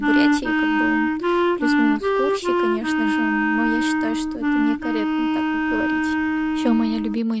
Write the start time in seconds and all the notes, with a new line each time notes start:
0.00 D4
0.42 D#4
1.19 F4
1.58 D4
2.00 G4
2.41 F4
2.80 D#4
4.38 D4
4.78 D#4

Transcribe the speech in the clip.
Бурятии, как бы он плюс-минус в курсе, конечно же, но я считаю, что это некорректно так говорить. Еще моя любимая